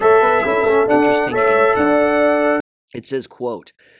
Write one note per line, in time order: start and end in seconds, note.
0.00 0.21 A3
0.00 0.44 A4
0.00 0.21 C#5
0.00 0.88 E5
0.21 0.43 B3
0.21 0.43 B4
0.44 0.63 C#4
0.44 0.65 E4
0.44 1.32 A4
0.63 0.85 A3
0.63 0.87 C#4
0.87 1.30 D4
0.87 1.31 D4
0.87 1.32 F#5
1.30 1.74 A3
1.30 2.60 A4
1.30 1.76 C#5
1.30 1.75 E5
1.75 2.60 D4
1.75 2.60 D5
1.75 2.60 F#5